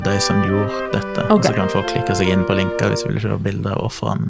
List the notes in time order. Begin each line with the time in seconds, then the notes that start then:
0.00 B3 G4 D5 G5
0.45 C4 D#5
0.68 C5
0.88 G3 B4 D5
1.34 C4 C5 D#5
1.57 A#3
1.79 A3 F4 F5
2.23 A#3 A#4 D5